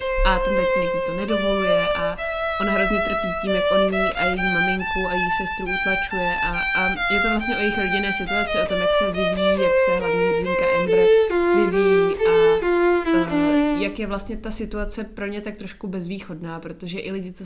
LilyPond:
\new Staff \with { instrumentName = "violin" } { \time 4/4 \tempo 4 = 138 c''2. d''4~ | d''4 e''2. | d''4 e''8 f''8 g''4 a''4~ | a''4 g''4 a''4 g''4 |
f''4 g''2 f''8 dis''8 | d''4 dis''8 d''8 c''4 ais'4 | c''4 a'4 f'4 g'4 | a'4 f'4 e'8 d'4. | }